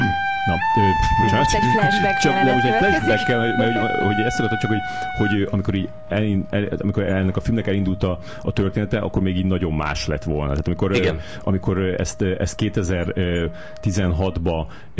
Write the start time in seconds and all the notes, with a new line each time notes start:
0.00 G5
0.60 A5
1.80 G5
3.01 F#5
5.38 D#5